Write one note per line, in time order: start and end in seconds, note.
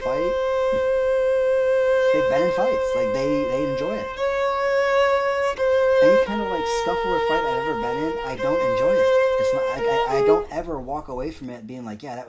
0.00 4.16 C5
4.16 5.56 C#5
5.57 6.25 C5
6.25 8.35 A#4
8.38 9.76 C5
9.76 10.09 A#4
10.09 10.44 G#4